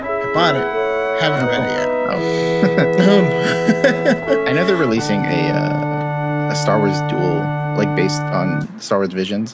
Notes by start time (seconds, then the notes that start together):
0.00 C#4 E4 G#4 E5
0.35 B3
0.55 F#5
0.70 A3 C#5
1.40 B3 D#4 B4
1.77 E5
2.10 E3 B3 G#4
4.24 A3 C#4 A4
4.95 D3 D4 F#5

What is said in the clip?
I bought it. Haven't Oh, read cool. it yet. Oh, Um, I know they're releasing a uh, a Star Wars duel like based on Star Wars Visions.